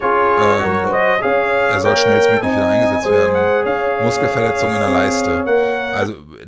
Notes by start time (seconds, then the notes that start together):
0.00 C#4 F4 G#4 C#5
0.58 F#3 F#4 A#4
0.89 C5 D#5
1.20 C#4 G#4 C#5 F5
1.83 A#3 A#4 G5
2.41 C4 D#4 D#5 G#5
3.02 G#3 G#4 C5
3.33 F#5
3.63 C#4 C#5 F5
4.85 C4
5.45 A#3 A#4 F#5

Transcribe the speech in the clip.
Ähm, Oh. Er soll schnellstmöglich wieder eingesetzt werden. Muskelverletzung Ja, in der Leiste. Also